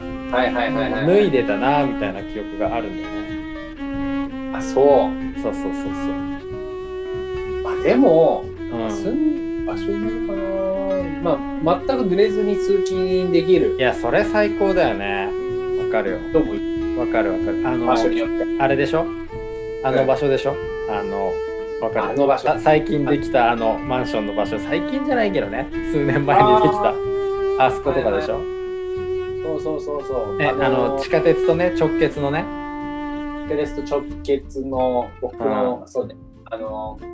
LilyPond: \new Staff \with { instrumentName = "viola" } { \time 4/4 \tempo 4 = 56 c'4 cis'4 dis'4. cis'8 | c'4 cis'4 fis'2 | e'2 cis'4 fis'4~ | fis'4 e'4 fis'4 e'4~ |
e'2 a'2~ | a'4 e'4 d'2 | e'8 fis'8 g'4 fis'2 | g'4 fis'8 e'8 d'2 | }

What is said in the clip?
はいはいはいはい、脱いでたなーみたいな記憶があるんだよねあ、そう。そうそうそうそう。まあでも、うん。住ん場所になるかな。まあ、全く濡れずに通勤できる。いやそれ最高だよね。わかるよ。ともわかるわかる。あの場所によって。あれでしょ？あの場所でしょ、あのわかる。あの場所。あ最近できたあ。のマンションの場所。最近じゃないけどね。数年前にできた。あそことかでしょ、そうそうそうそう。ね、あの地下鉄とね直結のね地下鉄と直結の僕の、そうね、あの、